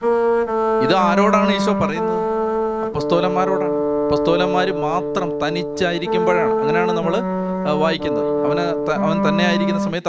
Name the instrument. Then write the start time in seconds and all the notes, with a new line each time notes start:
bassoon
0.01 A#3
0.46 A3
0.96 G3
1.93 A3
2.92 D3
6.04 A3
7.00 F#3
7.97 D3
8.94 G3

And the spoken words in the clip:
ഇത് ആരോടാണ് ഈശോ പറയുന്നത്? അപ്പസ്തോലന്മാരോടാണ്. അപ്പസ്തോലന്മാർ മാത്രം തനിച്ചായിരിക്കുമ്പോഴാണ്. അങ്ങനെയാണ് നമ്മൾ വായിക്കുന്നത്. അവന് അവൻ തന്നെ ആയിരിക്കുന്ന സമയത്ത്